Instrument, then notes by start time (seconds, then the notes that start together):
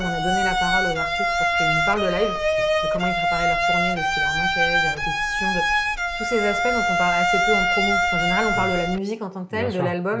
violin
0.00 F#5
0.95 F5
1.96 D#5
2.99 F5
3.96 G5
4.97 G#5
5.97 F5